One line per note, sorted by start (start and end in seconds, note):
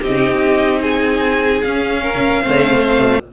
0.00 1.62 C4
0.00 1.63 D#4
0.00 0.80 G4
0.00 0.82 D#5
0.81 2.01 G#4
0.81 1.62 G#5
1.62 2.42 C#4
1.62 2.44 C#4
1.62 3.20 F5
2.02 2.42 A#4
2.42 3.20 A3
2.42 3.20 C4
2.42 3.20 C5